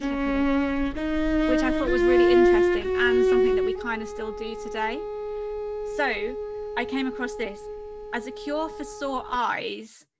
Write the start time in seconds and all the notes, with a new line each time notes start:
0.00 C#4
0.95 D#4
1.87 F4
2.82 F#4
3.75 G#4